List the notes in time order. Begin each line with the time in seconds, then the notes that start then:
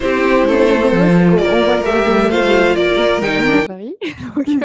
0.00 C4 E4 G4 C5
0.47 A3 A4
0.92 F3 F4
1.37 A#3 A#4 D5
1.81 A3 G4 E5
2.08 G3
2.30 A3 F4 C5 F5
2.75 A#3 A#4 D5
3.21 D#3 D#4 G5
3.46 D4